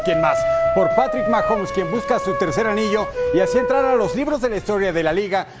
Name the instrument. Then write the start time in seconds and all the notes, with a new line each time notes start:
flute
0.00 E5
1.05 D#5
1.55 C#5
3.13 B4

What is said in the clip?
quién más. Por Patrick Mahomes, quien busca su tercer anillo y así entrar a los libros de la historia de la liga